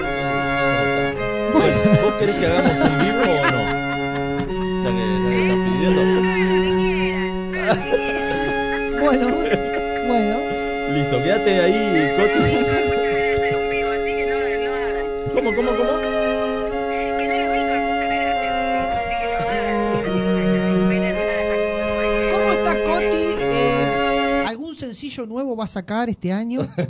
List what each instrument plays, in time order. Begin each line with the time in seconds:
0.00 cello C#3, viola G#4, violin C#5 F5
1.15 cello G#3, violin C5 D#5
2.25 cello C#4, violin C#5 F5
3.38 cello C#3
4.47 cello F#3, viola F#4, violin A#5
7.79 cello C#4, viola G#4, violin G#5
8.92 violin F5
15.59 cello C4, violin D#5
16.69 cello C#4, violin C#5 F5
18.35 cello C4
18.89 cello A#3, viola A#4
19.50 cello G#3
20.03 cello F#3, violin D#5
21.13 cello G#3, viola G#4, violin C5
23.37 cello C#3, violin C#5 F5
23.93 cello C#4